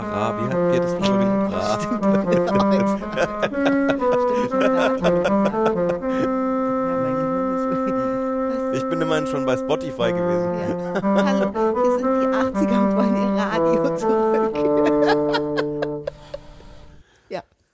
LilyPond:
\new Staff \with { instrumentName = "bassoon" } { \time 4/4 \tempo 4 = 120 gis4 f4 g4 gis4 | g8 f8 g4 gis4 cis'4 | b4 c'4 f8 g8 a8 f8 | c'1~ |
c'1 | f2 g4 a8 b8 | c'4 g2 e4 | a4 d2. | }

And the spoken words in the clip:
ra, wie habt ihr das früher genannt? Ra. Stimmt. Alter, Alter. Stimmt, ich habe Radio gesagt. Ja, mein Gehirn ist wirklich. Weißt du, Ich bin immerhin schon bei Spotify gewesen. ja. Hallo, hier sind die 80er und wollen ihr Radio zurück. ja,